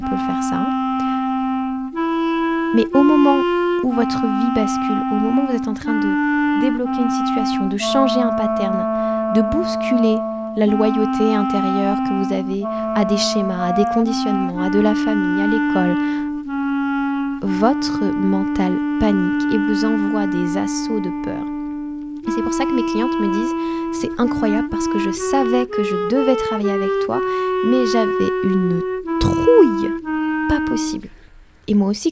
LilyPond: \new Staff \with { instrumentName = "clarinet" } { \time 4/4 \tempo 4 = 62 c'2 e'4 f'4 | c'2 d'4 c'4 | a2. c'4~ | c'4 a4 ais8 c'8 d'4~ |
d'4 cis'4 d'2~ | d'2. e'4~ | e'4 d'8 e'8 fis'8 gis'8 a'8 g'8 | fis'2 e'4 dis'4 | }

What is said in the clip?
peut faire ça. Mais au moment où votre vie bascule, au moment où vous êtes en train de débloquer une situation, de changer un pattern, de bousculer la loyauté intérieure que vous avez à des schémas, à des conditionnements, à de la famille, à l'école, votre mental panique et vous envoie des assauts de peur. Et c'est pour ça que mes clientes me disent c'est incroyable parce que je savais que je devais travailler avec toi, mais j'avais une trouille pas possible. Et moi aussi,